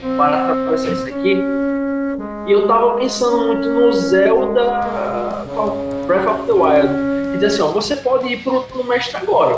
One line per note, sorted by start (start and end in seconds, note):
0.00 1.09 C4
1.09 2.17 C#4
2.17 3.23 G#3
3.23 4.32 C#4
4.36 5.45 G#3
5.45 6.54 C#3
6.54 7.62 C#4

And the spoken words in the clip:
para atravessar isso aqui. E eu tava pensando muito no Zelda? Breath of the Wild. E diz assim, ó, você pode ir pro último mestre agora.